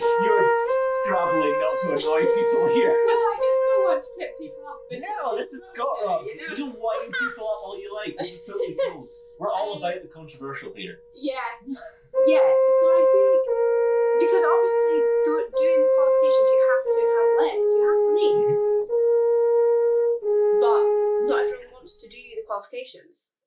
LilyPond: \new Staff \with { instrumentName = "horn" } { \time 4/4 \tempo 4 = 89 ais'4 c''2 ais'4~ | ais'4 c''4 ais'2~ | ais'1~ | ais'1~ |
ais'2 c''2 | ais'2. c''4~ | c''4 ais'4 gis'2 | ais'2 gis'2 | }